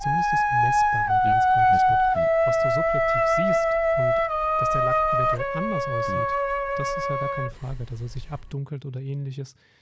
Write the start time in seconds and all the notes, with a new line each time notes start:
0.00 G#5
1.07 F#5
2.14 E5
4.29 D#5
5.38 C#5